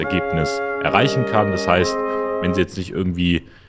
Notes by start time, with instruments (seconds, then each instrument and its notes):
0.00 trombone C#4, tuba C#4, horn G#4, trumpet F5
0.86 tuba G3, horn A#4, trumpet D#5
1.78 tuba G#3, trombone C4, horn G#4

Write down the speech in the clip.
Ergebnis erreichen kann. Das heißt, wenn Sie jetzt nicht irgendwie